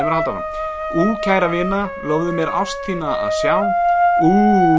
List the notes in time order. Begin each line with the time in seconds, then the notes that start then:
0.00 E5
0.27 D#5
1.82 C#5
3.03 D#5
3.61 F5
4.20 F#5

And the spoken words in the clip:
mér að halda fram Ú, kæra vina, lofðu mér ást þína að sjá. Ú,